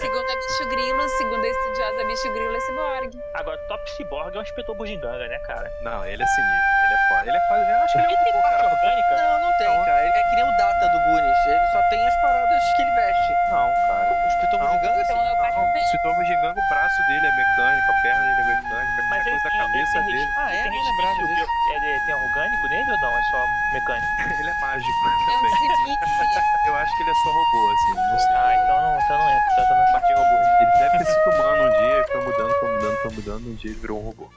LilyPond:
\new Staff \with { instrumentName = "flute" } { \time 4/4 \tempo 4 = 58 c''2. d''4~ | d''2 g''4 f''4~ | f''1~ | f''1 |
g''2 gis''2 | ais''8 gis''16 ais''16 gis''2. | ais''4 gis''4 ais''4 fis''4 | gis''8 fis''8 f''4 dis''4 cis''4 | }